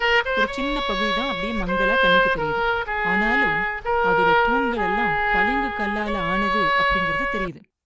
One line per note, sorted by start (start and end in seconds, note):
0.00 0.22 A#4
0.25 0.47 C5
0.47 1.66 C#5
1.67 2.37 C5
2.37 2.85 A#4
2.86 3.81 G#4
3.84 4.76 A#4
4.76 6.06 G#4
6.06 7.48 C#5